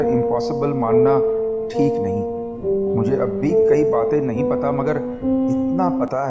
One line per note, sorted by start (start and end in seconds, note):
0.00 0.86 A#3
0.86 1.73 A3
1.73 2.60 A#3
2.61 3.48 G3
3.48 4.34 A3
4.34 5.21 B3
5.21 6.08 C4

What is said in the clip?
इम्पॉसिबल मानना ठीक नहीं। मुझे अब भी कई बातें नहीं पता, मगर इतना पता